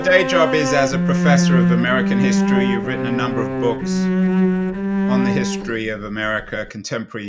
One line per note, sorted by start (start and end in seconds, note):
0.00 0.91 C4
0.91 1.86 F3
1.88 2.84 G3
2.84 3.79 C3
3.81 4.73 F#3
4.73 5.68 G3